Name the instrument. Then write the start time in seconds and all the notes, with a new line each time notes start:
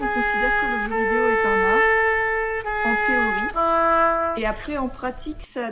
oboe
0.00 G#4
0.90 A4
2.64 G#4
3.54 E4